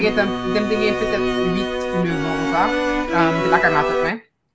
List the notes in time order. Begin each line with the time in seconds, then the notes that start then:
0.00 B2 B3 F#4 D#5
1.56 B3
2.06 A#3 C#4 F#5
2.54 B3 D4 B4
3.07 C#4 E4 E5
3.36 F#4
3.61 B3 G4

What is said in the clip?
gen petet 8-9 an kon sa, um, de la kay matat men,